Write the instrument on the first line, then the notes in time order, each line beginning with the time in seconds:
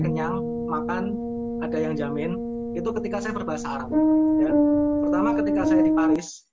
tuba
0.00 A#3
3.92 D#4
4.48 D4
5.62 D#4